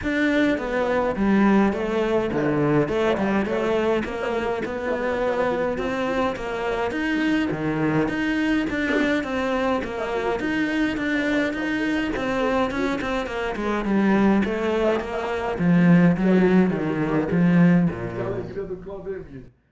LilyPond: \new Staff \with { instrumentName = "cello" } { \time 4/4 \tempo 4 = 104 d'4 b4 g4 a4 | d4 a8 g8 a4 ais4 | b2 c'4 ais4 | dis'4 dis4 dis'4 d'4 |
c'4 ais4 dis'4 d'4 | dis'4 c'4 cis'8 c'8 ais8 gis8 | g4 a4 ais4 f4 | fis4 dis4 f4 ais,4 | }